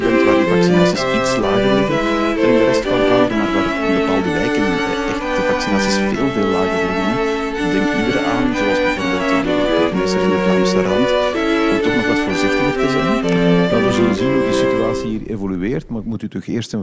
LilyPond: <<
  \new Staff \with { instrumentName = "violin" } { \time 4/4 \tempo 4 = 127 c''4. d''8 e''4 d''4 | e''4 c''4 d''4 e''4~ | e''4 fis''2 g''4~ | g''4 e''2. |
fis''2 g''4 fis''8 e''8 | d''4 cis''2 d''4 | e''4 fis''4 g''4 e''4 | d''2 c''2 | }
  \new Staff \with { instrumentName = "violin" } { \time 4/4 g'4 a'8 b'8 c''4 b'4~ | b'4 a'4 g'4 e'4 | a'2. b'4~ | b'4 a'2.~ |
a'2 b'4 cis''4 | fis'8 gis'8 ais'2 b'4 | a'2 g'2 | a'4 g'8 f'8 e'2 | }
  \new Staff \with { instrumentName = "viola" } { \time 4/4 e'4 f'4 g'2 | e'2 d'4 cis'4~ | cis'4 d'2.~ | d'4 cis'2. |
d'2. cis'4 | d'8 e'8 fis'2. | e'4 d'2 c'4~ | c'4 b4 g2 | }
  \new Staff \with { instrumentName = "cello" } { \time 4/4 c'4 f4 c4 g4 | gis4 a4 b4 cis'4 | a4 d'4 cis'4 b4 | g4 a2. |
d'4 cis'4 b4 ais4 | b4 fis2 b4 | cis'4 d'4 b4 c'4 | f4 g4 c2 | }
>>